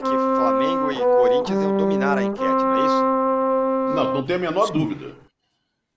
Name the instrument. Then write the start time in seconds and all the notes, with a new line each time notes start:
trombone
0.00 C4
0.96 B3
1.47 G3
2.37 C4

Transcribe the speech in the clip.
Que Flamengo e Corinthians iam dominar a enquete, não é isso? Não, não tem a menor Sim. dúvida.